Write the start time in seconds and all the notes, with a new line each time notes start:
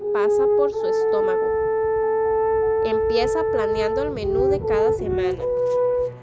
0.00 G#4
0.72 A4
4.21 G4
4.61 A4
4.98 F#4
5.38 B4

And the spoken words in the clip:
pasa por su estómago. Empieza planeando el menú de cada semana.